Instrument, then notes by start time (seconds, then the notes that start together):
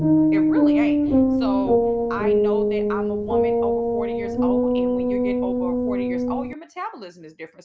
tuba
0.00 D#4
0.54 D4
1.11 C4
1.66 A#3
2.19 G#3
3.29 A#3
4.36 B3